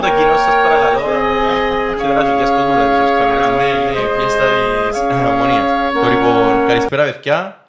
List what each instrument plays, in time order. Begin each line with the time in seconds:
0.00 bassoon A#3, clarinet A#4, oboe C#5, flute G5
0.97 bassoon C4, clarinet G#4, oboe D#5, flute G#5
1.95 bassoon C#4, oboe C#5, flute F5
3.94 bassoon G#3, oboe C5, flute D#5
4.92 bassoon C#4, oboe C#5, flute F5
5.93 bassoon A#3, clarinet C#4, flute F#5